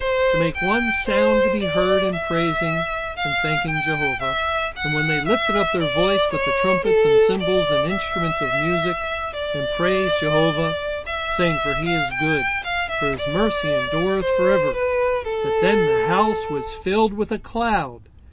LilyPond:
\new Staff \with { instrumentName = "violin" } { \time 4/4 \tempo 4 = 114 c''4 g''4 c''4 d''4 | e''2 f''4 g''4 | e''4 fis''4 e''4 d''4 | cis''4 a'4 d''4 e''4~ |
e''4.~ e''16 d''2~ d''16~ | d''4 e''4. f''8 g''4 | f''8 e''8 d''2 c''4 | b'4 a'2. | }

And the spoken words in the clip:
to make one sound to be heard in praising and thanking Jehovah. And when they lifted up their voice with the trumpets and cymbals and instruments of music and praised Jehovah, saying, for he is good, for his mercy endureth forever, that then the house was filled with a cloud